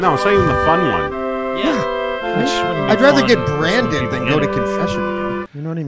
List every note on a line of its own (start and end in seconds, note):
0.00 1.08 B3
0.00 2.19 G4
0.00 1.10 D5
0.00 1.11 G5
1.08 1.63 C4
1.08 4.37 C5
1.08 2.20 E5
1.63 2.18 B3
2.20 2.75 A3
2.20 2.73 F4
2.20 2.72 F5
2.72 3.30 G3
2.72 3.27 G4
2.72 3.26 E5
3.30 4.36 F3
3.30 4.36 A4
3.30 5.46 D5
4.36 5.45 G3
4.36 4.90 G4
4.36 5.46 B4
4.90 5.45 F4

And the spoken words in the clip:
a No, it's not even the fun one. Yeah, which wouldn't be I'd rather get for some of the branded than go to it. confession again. You know what I mean?